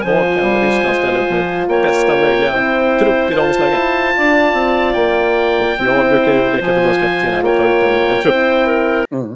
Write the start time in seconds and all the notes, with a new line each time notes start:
0.00 F3 F4 C5 G#5
0.42 G3
0.85 G#3
1.29 F3
1.67 A#3 C#5 G5
2.50 C4 E4 C5
3.32 F4 A5
3.71 E4
4.16 D4 D5
4.53 C4
4.93 A#3 G5
5.77 C4 E4 C5
6.60 F3 F4 G#5
7.42 A#3 C#5 G5
8.25 C4 E4 C5
8.66 A#4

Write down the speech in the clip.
Vad kan Ryssland ställa upp med bästa möjliga trupp i dagens läge? Eh, och jag brukar ju leka förbundskapten här och ta ut en, en trupp. Mm.